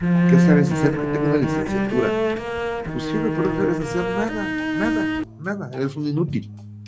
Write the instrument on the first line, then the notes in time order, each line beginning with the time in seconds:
cello
0.01 F3
0.70 D#3
0.95 D3
1.42 D#3
1.67 G3
1.90 A3
2.37 A#3
2.85 D#3
3.81 A#3
4.28 D#4